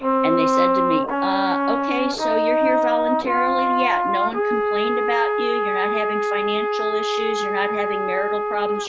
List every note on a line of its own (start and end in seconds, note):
0.00 1.07 C4
1.10 2.17 C#4
2.17 3.24 D#4
3.24 4.31 F4
4.33 8.87 G#4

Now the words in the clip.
and they said to me, uh, "Okay, so you're here voluntarily? Yeah. No one complained about you. You're not having financial issues. You're not having marital problems.